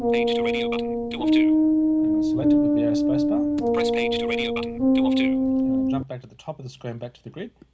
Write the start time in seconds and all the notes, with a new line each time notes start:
0.00 A#3
1.18 D#4
2.41 D4
3.60 A#3
4.79 C4